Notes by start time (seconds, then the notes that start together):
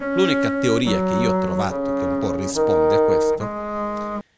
0.00 C#4
0.85 F#3
1.68 C#3
2.54 D#3
3.38 G#3